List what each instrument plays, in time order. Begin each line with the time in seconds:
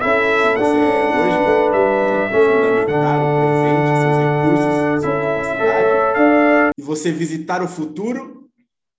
0.00 tuba C#4, trombone E4, horn A4, trumpet E5
0.56 tuba D4, trombone D4, trumpet F#5
0.85 tuba C#4
1.13 tuba B3, horn B4
1.45 tuba A3
1.72 tuba G3, trumpet E5
2.30 tuba A3, trombone C#4, horn A4
2.87 tuba D3, trombone D4, trumpet F#5
4.43 tuba D4
5.02 tuba C#4, trombone E4, trumpet E5
5.58 tuba A3, trombone A4, horn C#5
6.13 tuba D4, horn D5, trumpet F5